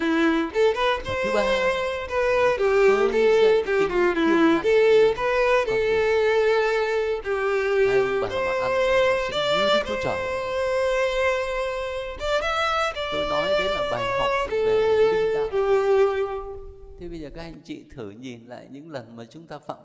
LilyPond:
\new Staff \with { instrumentName = "violin" } { \time 4/4 \tempo 4 = 116 e'4 a'8 b'8 c''2 | b'4 g'4 a'4 g'8 f'8 | e'4 a'4 b'4 a'4~ | a'2 g'2 |
c''2 d''4 c''4~ | c''2.~ c''8 d''8 | e''4 d''2 cis''4 | a'2 g'2 | }